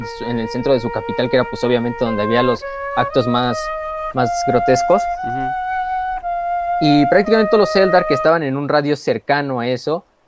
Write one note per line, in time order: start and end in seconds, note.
0.00 2.05 A#4
2.05 2.56 C5
2.61 3.09 C#5
3.09 4.13 D#5
4.15 5.16 F5
5.16 6.19 F#5
6.22 7.24 F5
7.24 8.26 D#5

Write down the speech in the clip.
el centro de su capital, que era pues obviamente donde había los actos más, más grotescos. Y prácticamente todos los Eldar que estaban en un radio cercano a eso,